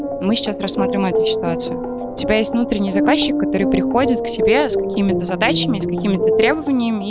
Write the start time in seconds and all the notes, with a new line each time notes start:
0.00 C#4
0.76 B3
1.10 A3
1.44 B3
2.19 C#4
2.91 D4
3.60 C4
4.03 A#3
4.36 A3
4.69 G3
5.08 F3
5.43 E3
5.81 F3
6.18 A3